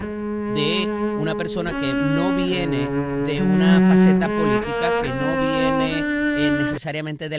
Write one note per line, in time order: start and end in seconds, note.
0.00 1.67 G#3
1.71 2.51 C#4
2.51 3.36 C#3
3.37 4.22 F#3
4.23 4.62 G#3
4.62 5.05 A#3
5.06 5.90 C4
5.90 6.74 D4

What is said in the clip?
de una persona que no viene de una faceta política, que no viene necesariamente de